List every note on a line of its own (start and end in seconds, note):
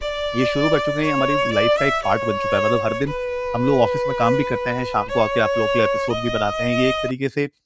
0.00 1.02 D5
1.02 1.52 C#5
1.52 1.77 D5
1.77 2.02 E5
2.02 3.04 C#5
3.06 5.08 B4
5.08 6.10 C#5
6.10 7.11 D#5